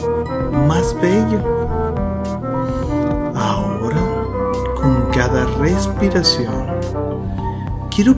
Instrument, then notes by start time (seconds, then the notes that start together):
bassoon
0.00 A#3
0.27 C4
0.50 D4
0.71 A#3
0.94 D#4
1.42 A#3
1.68 A3
1.94 G3
2.40 C4
2.86 D4
3.33 G3
3.80 A3
4.30 B3
4.77 C4
5.23 A3
5.70 G3
5.96 F3
6.19 E3
6.45 C3
6.66 F3
6.92 D3